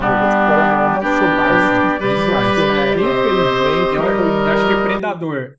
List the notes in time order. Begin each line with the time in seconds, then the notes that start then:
0.00 G3 B3 D4 G4
1.00 B3 D4 G4 D5
1.99 G3 G4 B4
2.97 C4 C5 D#5
3.99 G3 A#4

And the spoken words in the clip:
de novo, é uma história nova sobre Disfarça, antes dos outros disfarça. filmes. É, é, Infelizmente, é. Eu, foi eu acho que muito- Predador.